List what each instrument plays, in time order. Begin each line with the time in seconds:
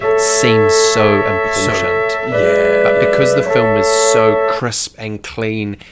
0.00 tuba A3, trombone A4, horn C#5, trumpet E5
2.30 tuba G#3, trombone B4, horn D5
3.44 tuba A3, trombone A4, horn C#5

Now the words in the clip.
seems so important. Yeah. But yeah, because yeah, the yeah. film is so crisp and clean